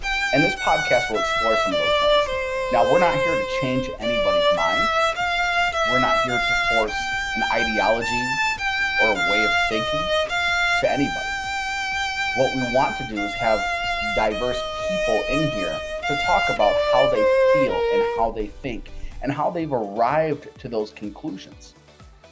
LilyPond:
\new Staff \with { instrumentName = "violin" } { \time 4/4 \tempo 4 = 105 g''4 fis''4 e''4 d''4 | c''2. d''4 | e''4 f''4 e''4 f''4 | g''2 a''4 g''4 |
f''4 dis''4 f''4 g''4~ | g''2. f''4~ | f''4 dis''2. | f''4 d''4 c''4 ais'4 | }